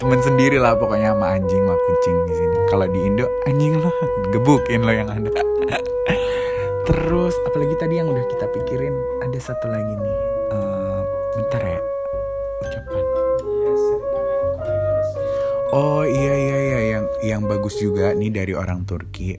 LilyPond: \new Staff \with { instrumentName = "horn" } { \time 4/4 \tempo 4 = 105 b'4 cis''4. b'4. | ais'4 b'2.~ | b'4 gis'4 b'2~ | b'1~ |
b'8 dis''4 cis''2~ cis''8~ | cis''2~ cis''8 c''4 gis'8~ | gis'8 cis''4 dis''4 cis''4.~ | cis''2~ cis''8 c''8 gis'4 | }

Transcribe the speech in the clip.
teman sendiri lah pokoknya sama anjing sama kucing di sini. Kalau di Indo anjing lah gebukin lo yang ada. Terus apalagi tadi yang udah kita pikirin ada satu lagi nih. Uh, bentar ya ucapan. Oh iya iya iya. Yang yang bagus juga nih dari orang Turki